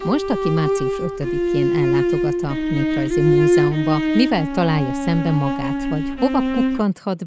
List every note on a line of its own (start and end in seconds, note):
0.00 1.22 G4
1.23 2.47 F4
2.49 3.10 D#4
3.10 3.71 F4
3.71 4.33 D#4
4.34 6.17 C#4
6.17 6.78 C4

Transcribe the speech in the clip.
Most, aki március 5-én ellátogat a Néprajzi Múzeumba, mivel találja szembe magát, vagy hova kukkanthat